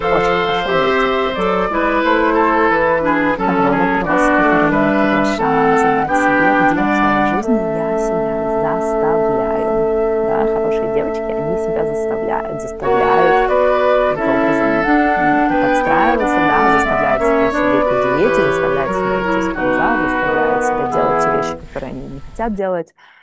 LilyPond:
<<
  \new Staff \with { instrumentName = "flute" } { \time 4/4 \tempo 4 = 89 f''4 e''4 d''4 c''4 | b'4 a'4 d''4 e''4 | fis''4 g''4 fis''4 e''4~ | e''1~ |
e''2. fis''4 | d''4 e''4 fis''4 g''4 | fis''4 e''4 d''4 cis''4~ | cis''4 b'2 gis'4 | }
  \new Staff \with { instrumentName = "oboe" } { \time 4/4 c''2~ c''8 b'4 a'8~ | a'8 gis'8 a'8 gis'8 fis'4 b'4 | a'4 g'4 d''4 a'4~ | a'1~ |
a'2. cis''4 | b'4 a'2 b'8 cis''8 | d''4. cis''4 b'4. | ais'4 fis'2 e'4 | }
  \new Staff \with { instrumentName = "clarinet" } { \time 4/4 a'4 g'4 a'8 e'4.~ | e'8 d'8 cis'4 d'2 | c'4 d'2 cis'4~ | cis'1~ |
cis'2. fis'4~ | fis'4 e'4 d'4. e'8 | d'8 cis'8 b8 cis'8 d'8 fis'8 g'4 | fis'8 e'8 dis'4 b2 | }
  \new Staff \with { instrumentName = "bassoon" } { \time 4/4 f4 c'4 fis8 gis8 a4 | e4 fis4 b8 a8 g4 | a4 b4 g4 a4~ | a1~ |
a2. ais4 | b4 cis'4 d'4 b4~ | b8 a8 gis8 ais8 b4 e4 | fis4 b,4 dis4 e4 | }
>>